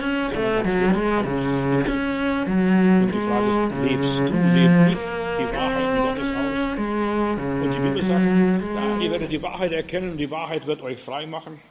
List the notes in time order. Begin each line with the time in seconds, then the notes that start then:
0.00 C#4
0.35 A3
0.64 F#3
0.94 G#3
1.24 C#3
1.87 C#4
2.46 F#3
3.11 G#3
3.70 C#3
4.31 F3
4.93 A#3
5.55 C4
6.17 C#4
6.77 G#3
7.37 C#3
8.00 F#3
8.60 G#3